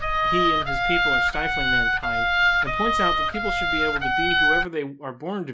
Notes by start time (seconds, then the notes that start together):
0.00 D#5
0.65 F5
1.33 F#5
2.02 F5
2.65 D#5
3.33 F5
4.00 F#5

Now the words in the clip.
he and his people are stifling mankind, and points out that people should be able to be whoever they are born to